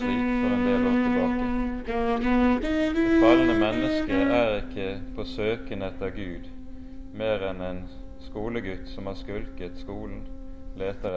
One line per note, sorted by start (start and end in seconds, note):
0.00 1.84 B3
1.87 2.22 A#3
2.22 2.59 B3
2.62 2.94 D#4
2.94 3.68 E4
3.70 4.07 D#4
4.07 4.43 C#4
4.43 11.08 C4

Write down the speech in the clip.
slik for en del år tilbake. Det falne mennesket er ikke på søken etter Gud mer enn en skolegutt som har skulket skolen, leter